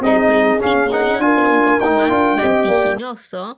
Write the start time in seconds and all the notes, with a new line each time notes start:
0.00 C4 D#4 G#4 D#5
0.59 C#4 F5
0.91 D#4 F#5
1.18 D4 F4 A#4 G#5
1.80 D#4 G5
2.09 D4 F4
2.37 C4 G4 D#5
2.68 A#3 D5